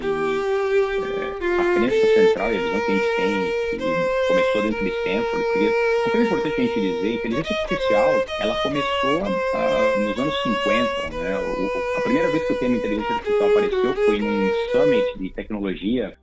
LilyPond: \new Staff \with { instrumentName = "violin" } { \time 4/4 \tempo 4 = 127 g'2. f'4 | a'4 ais'2. | c''2 ais'2~ | ais'2.~ ais'8 cis''16 dis''16~ |
dis''16 cis''16 c''4 dis''4 cis''4 c''8~ | c''4. cis''2 b'8~ | b'2.~ b'8 ais'8 | gis'4 fis'8 gis'8 ais'4 b'4 | }